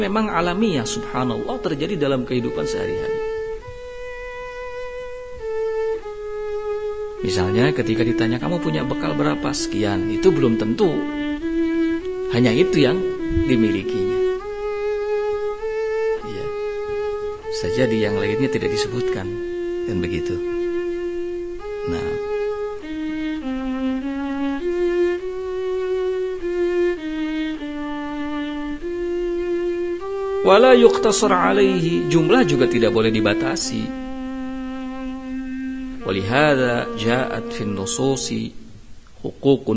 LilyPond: \new Staff \with { instrumentName = "viola" } { \time 4/4 \tempo 4 = 50 gis'2 a'4 b'4~ | b'8 a'8 gis'4 fis'8 e'8 d'4 | e'4 d'8 e'8 fis'4 e'8 fis'8 | gis'4 a'8 gis'4 a'4 gis'16 fis'16 |
f'2 gis'4 dis'8 c'8 | cis'8 f'8 fis'4 f'8 dis'8 d'4 | f'4 g'4 c'8 f'4 e'8 | c'2 ais2 | }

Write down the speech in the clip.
memang alamiah, subhanallah, terjadi dalam kehidupan sehari-hari. Misalnya ketika ditanya kamu punya bekal berapa? Sekian, itu belum tentu. Hanya itu yang dimilikinya. Iya. Saja di yang lainnya tidak disebutkan. Dan begitu. Nah, wala yuqtasar alaihi. Jumlah juga tidak boleh dibatasi ولهذا جاءت في النصوص حقوق